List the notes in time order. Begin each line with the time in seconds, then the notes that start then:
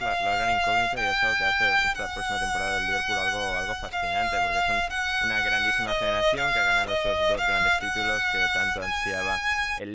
0.00 F5
0.96 G5
1.94 F#5
3.92 F5
4.90 F#5
5.87 D#5
6.37 F5
6.88 D#5
7.37 F5
7.80 F#5
8.81 G#5